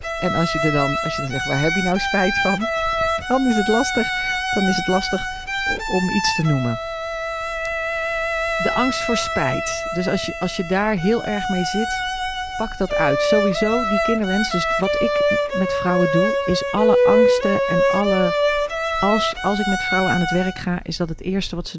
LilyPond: \new Staff \with { instrumentName = "violin" } { \time 4/4 \tempo 4 = 93 e''2 fis''4 g''4 | e''4 fis''2.~ | fis''8 g''8 a''4 e''2~ | e''1~ |
e''4 fis''2. | d''4 e''4 fis''8 e''8 d''4 | cis''2 b'4 cis''4 | d''4 e''4 fis''2 | }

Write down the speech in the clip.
en als je er dan, als je dan zegt, waar heb je nou spijt van? Dan is het lastig. Dan is het lastig om iets te noemen. De angst voor spijt. Dus als je, als je daar heel erg mee zit, pak dat uit. Sowieso die kinderwens. Dus wat ik met vrouwen doe, is alle angsten en alle. Als, als ik met vrouwen aan het werk ga, is dat het eerste wat ze